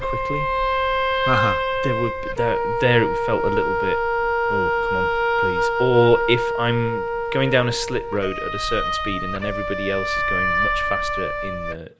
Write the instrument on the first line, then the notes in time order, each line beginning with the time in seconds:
oboe
0.00 C5
2.36 A#4
8.20 D#5
9.41 D5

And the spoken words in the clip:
quickly. Uh huh. there would there there it felt a little bit oh come on please or if i'm going down a slip road at a certain speed and then everybody else is going much faster in the